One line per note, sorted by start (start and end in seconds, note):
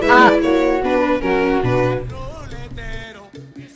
0.00 0.41 G#3
0.00 0.81 E4
0.00 0.41 B4
0.00 0.19 E5
0.19 0.39 D5
0.42 0.82 A#3
0.42 0.97 F#4
0.42 0.82 C#5
0.82 1.22 B3
0.82 1.20 D4
0.82 1.20 B4
0.97 1.18 B4
1.20 1.62 F#3
1.20 1.60 C#4
1.20 2.04 F#4
1.20 1.61 A#4
1.62 2.03 B2
1.62 2.02 D4
1.62 2.04 B4